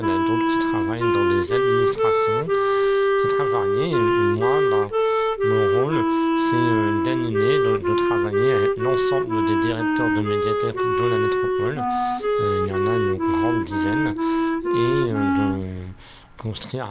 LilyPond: \new Staff \with { instrumentName = "clarinet" } { \time 4/4 \tempo 4 = 123 e'2 f'4 g'4 | a'4 g'2. | f'4 g'4 a'4 g'4 | e'2. g'4 |
f'4 g'4 fis'4 e'4 | dis'4 gis'4 fis'2 | b4 gis'4 fis'4 e'4 | dis'4 e'4 f'4 cis'4 | }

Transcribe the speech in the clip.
en a d'autres qui travaillent dans des administrations. C'est très varié. Et, et moi, mon rôle, c'est euh, d'animer, de, de, travailler avec l'ensemble des directeurs de médiathèques de la métropole. Euh, il y en a une grande dizaine. Et euh, de construire